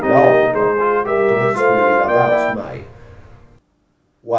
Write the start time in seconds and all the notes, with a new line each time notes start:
0.00 C4 D#4 G4 D#5
0.27 A#3
0.51 G#3 G#4 C5
0.79 F4
1.04 G3 G4 A#4 E5
1.54 A3 F4 C5 F5
2.07 A#3 D5 G5
2.30 E4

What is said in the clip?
bli av med dem. Att de inte skulle vilja vara hos mig. Och